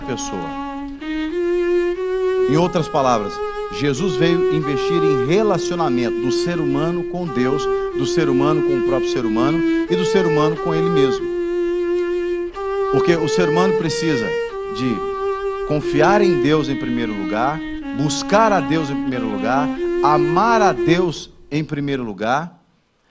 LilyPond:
\new Staff \with { instrumentName = "viola" } { \time 4/4 \tempo 4 = 91 cis'4. dis'8 f'4 fis'4 | gis'2 fis'4 g'4 | f'2. g'4 | f'2 e'4 a'4 |
g'4 f'2 g'4 | a'4 ais'4 g'2 | f'4 dis'2 cis'4~ | cis'4 c'4 f'4 fis'8 f'8 | }